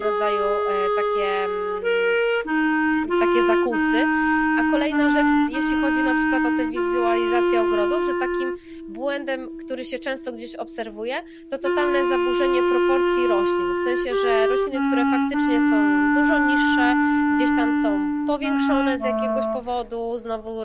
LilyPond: \new Staff \with { instrumentName = "clarinet" } { \time 4/4 \tempo 4 = 98 gis'2. ais'4 | dis'4 f'4 dis'2 | d'4 dis'2 f'4~ | f'2 e'2~ |
e'2. f'4~ | f'2. g'4 | cis'4 d'2.~ | d'2 cis'4 a4 | }